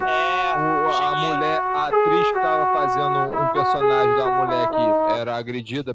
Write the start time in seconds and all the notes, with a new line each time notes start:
0.00 F#4
1.91 G#4
2.34 F#4
3.33 E4
3.55 F#4
3.79 G#4
4.24 F#4
4.48 E4
4.71 D#4